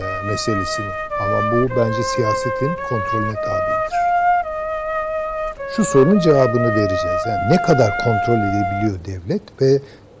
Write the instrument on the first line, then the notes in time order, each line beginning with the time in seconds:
flute
0.00 D#5
1.09 D5
1.69 C5
2.76 C#5
3.33 D#5
3.90 F5
4.43 D#5
5.57 C#5
6.12 D#5
7.23 F5